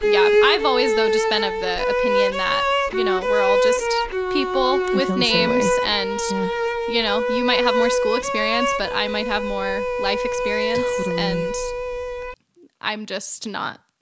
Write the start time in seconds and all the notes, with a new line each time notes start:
0.01 G#4
0.59 A4
1.77 B4
2.32 C#5
2.93 F#4
3.21 B4
3.78 A#4
4.11 F#4
5.29 B4
5.89 A#4
7.05 B4
8.22 C#5
8.83 B4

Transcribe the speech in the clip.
Yeah. I've always though just been of the opinion that, you know, we're all just people with feel the same way. names and Yeah. you know, you might have more school experience, but I might have more life experience Totally. and I'm just not